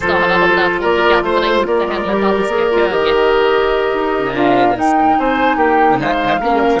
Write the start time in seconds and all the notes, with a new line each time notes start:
0.00 F3 F4 A4 C5
0.80 A#3 A#4 D5
1.21 A3 C5
1.66 A#3 A#4 D5
1.85 G#3
2.05 G3 G4
2.48 A#3 G#4
2.70 F4
2.89 D#3 G4 D#5
3.93 D#4
4.34 D4 F4 F5
4.74 D#4 G5
5.18 C4 C5 G#5
5.56 A#3 G4 G5
5.99 G#3 C5 F5
6.40 A#3 C#4 A#4